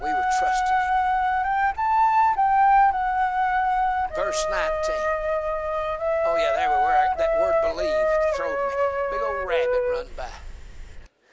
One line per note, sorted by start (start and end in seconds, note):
0.00 1.43 F#5
1.43 1.72 G5
1.76 2.34 A5
2.35 2.91 G5
2.91 4.08 F#5
4.10 5.99 D#5
5.99 6.56 E5
6.56 7.14 F#5
7.15 7.73 E5
7.76 8.32 D#5
8.32 9.47 C#5
9.47 10.05 B4